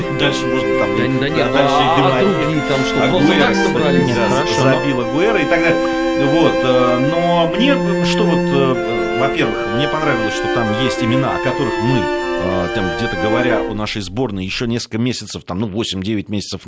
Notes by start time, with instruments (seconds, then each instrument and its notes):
0.00 cello C3, viola E4, violin G4 C5
1.27 cello C4, viola G4, violin C5 E5
1.90 cello A#3
2.52 cello A3, viola C4, violin F5
3.11 cello G3, viola D4, violin A#4 G5
3.45 viola E4
3.76 cello F3, viola F4, violin A4 A5
4.06 cello G3, violin A#4
4.37 cello A3, violin C5
4.70 cello A#3
4.99 cello C4, viola E4, violin G5
7.51 cello F3, viola F4, violin A5
8.73 cello A3, violin F5
9.39 cello A#3, violin D5 G5
9.99 cello C4, viola E4, violin C5
10.32 cello D4, viola F4
10.64 cello E4, viola G4
10.95 cello C4, viola E4
11.24 cello F4, viola F4, violin A5
11.57 cello E4
11.89 cello D4, violin D5
12.20 cello C4
12.50 cello A#3, violin G5
13.13 cello C4, viola E4, violin C5
13.43 violin A#4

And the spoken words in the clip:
Дальше можно там... Да, да нет, дальше а, и Демари, а другие там что, Агуэра, просто так собрались? Нет, да, хорошо, забила Гуэра и так далее. Вот. Э, но мне, что вот, э, во-первых, мне понравилось, что там есть имена, о которых мы, э, там, где-то говоря о нашей сборной еще несколько месяцев, там, ну, 8-9 месяцев